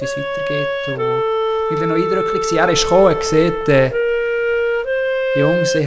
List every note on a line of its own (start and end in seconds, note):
0.00 0.97 C#5
0.97 3.87 A4
3.90 4.84 A#4
4.84 5.81 C5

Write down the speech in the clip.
wie es weitergeht und irgendwie noch eindrücklich. Er ist gekommen und gesagt, äh, Jungs, ich